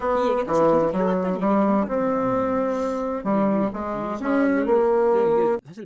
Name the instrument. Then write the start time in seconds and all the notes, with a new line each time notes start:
bassoon
0.00 B3
0.46 E3
0.92 F#3
1.40 G3
1.88 C4
3.23 G3
3.73 G#3
4.19 C#4
4.66 A#3